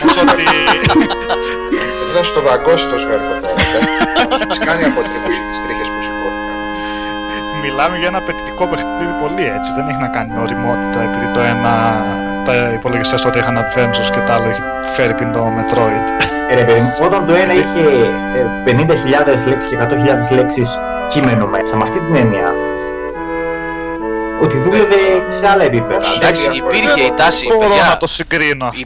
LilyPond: <<
  \new Staff \with { instrumentName = "flute" } { \time 4/4 \tempo 4 = 70 cis''2 dis''4 f''4 | g''4 gis''2.~ | gis''2 f''2 | g''2. e''4 |
d''4 e''4 g''4 fis''4 | g''2. fis''4 | e''8 d''8 cis''4 b'2 | cis''4 dis''4 e''4 fis''4 | }
  \new Staff \with { instrumentName = "oboe" } { \time 4/4 gis'4 ais'4 c''4 cis''8 c''8 | ais'4 c''2.~ | c''1 | b'2. g'4~ |
g'2 a'2 | b'2 a'2 | b'4 a'2 gis'4 | a'2 b'4. a'8 | }
  \new Staff \with { instrumentName = "clarinet" } { \time 4/4 f'4. fis'4 gis'4. | dis'1~ | dis'2 d'4 c'4 | d'2. c'4 |
g4 c'8 d'8 e'4 d'4~ | d'2 e'4 d'4 | b4 e'4 fis'4 e'4~ | e'4 fis'4 e'4. dis'8 | }
  \new Staff \with { instrumentName = "bassoon" } { \time 4/4 cis'8 c'8 ais4 gis4 cis'4 | dis'4 gis2.~ | gis1 | g2. c'4 |
b4 c'4 cis'4 d'4 | g2 cis'4 d'4 | gis4 a4 d4 e4 | a4 gis8 fis8 gis8 e8 b4 | }
>>